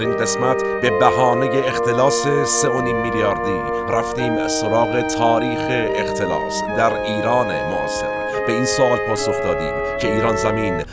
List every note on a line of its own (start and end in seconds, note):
0.00 0.84 G3
0.00 0.83 G4
0.00 0.84 A#4
0.00 1.68 D#5
0.83 1.68 A3
0.83 4.16 F4
0.83 1.68 C5
1.68 4.18 A#3
1.68 6.68 A#4
1.68 4.17 D5
4.17 8.32 D#4
4.17 5.83 D#4
4.17 5.84 G5
5.83 6.66 G3
5.83 6.68 A#5
6.66 9.16 G#3
6.66 9.19 C5
6.66 8.33 G#5
8.32 9.99 G#4
8.32 9.17 D#5
9.17 10.00 C#4
9.17 10.84 C#5
9.17 10.84 E5
10.00 10.84 F#3
10.00 10.84 A4